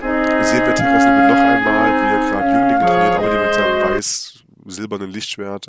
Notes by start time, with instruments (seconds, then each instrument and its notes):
0.00 bassoon C4, clarinet D#4, oboe G#4, flute D#5
0.78 clarinet C#4, bassoon C#4, flute F5
1.59 bassoon C4, clarinet D#4, flute G#5
2.38 bassoon C#4, clarinet C#4, flute F5
2.81 bassoon F3, clarinet G#4, oboe C#5
3.18 bassoon G#3, oboe C5, flute D#5
3.60 clarinet F#4